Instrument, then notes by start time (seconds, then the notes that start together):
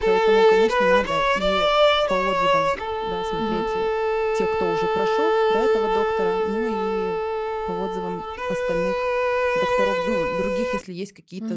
violin
0.01 A4
0.68 B4
1.06 C#5
1.40 D5
2.07 C#5
2.79 A4
8.37 B4